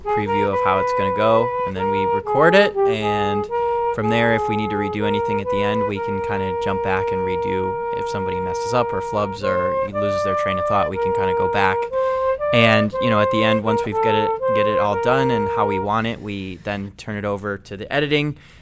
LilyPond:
\new Staff \with { instrumentName = "saxophone" } { \time 4/4 \tempo 4 = 121 gis'8 ais'8 b'2~ b'8 ais'8~ | ais'8 gis'4 g'8 gis'4 ais'4 | gis'2 ais'4 b'4 | ais'1~ |
ais'2. c''4 | d''2 ais'2 | c''4 d''4 c''4. ais'8 | a'4 c''4 ais'2 | }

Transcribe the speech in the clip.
preview of how it's going to go, and then we record it. And from there, if we need to redo anything at the end, we can kind of jump back and redo. If somebody messes up or flubs or loses their train of thought, we can kind of go back. And you know, at the end, once we've get it get it all done and how we want it, we then turn it over to the editing